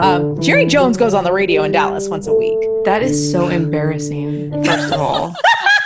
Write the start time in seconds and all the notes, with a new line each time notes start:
0.00 D3
0.36 E3
0.78 F#3
1.47 G3
2.25 A3
3.01 D3
4.51 D4
4.89 C#4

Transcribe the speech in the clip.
Um, Jerry Jones goes on the radio in Dallas once a week. that is so embarrassing. First of all,